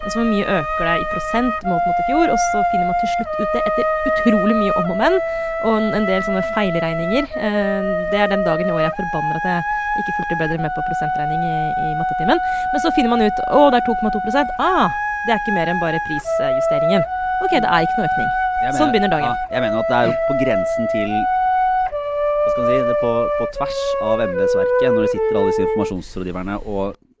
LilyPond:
\new Staff \with { instrumentName = "flute" } { \time 4/4 \tempo 4 = 74 dis''2 f''2 | dis''2 e''2~ | e''4 dis''2 gis''4~ | gis''4 fis''2.~ |
fis''2 gis''2 | e''4 fis''2. | e''2 fis''4 d''4~ | d''4 cis''4 b'4 a'4 | }